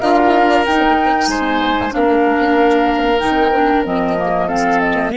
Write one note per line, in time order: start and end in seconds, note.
0.00 0.65 D4
0.00 0.66 F4
0.00 1.28 A#4
0.00 0.64 F5
0.65 1.90 D#4
0.65 1.27 D#4
0.65 1.28 G5
1.27 1.91 G#3
1.27 1.94 C5
1.27 1.92 G#5
1.90 3.22 A#3
1.90 3.18 D4
1.90 4.47 A#4
1.90 3.20 F5
3.19 3.85 D#3
3.19 3.51 D#4
3.19 3.83 G5
3.53 3.85 D4
3.84 5.12 F3
3.84 4.17 C4
3.84 4.48 D#5
4.17 4.48 A#3
4.47 5.12 C4
4.47 5.11 A4
4.47 4.80 F5
4.80 5.11 D#5